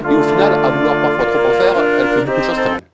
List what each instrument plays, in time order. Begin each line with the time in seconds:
0.00 cello D3, trombone A3, trumpet F4, clarinet D5
1.20 trombone A#3, cello A#3
1.73 cello D4, clarinet A#4
2.25 cello C4, trombone D#4, trumpet G4, clarinet C5
2.56 trumpet A4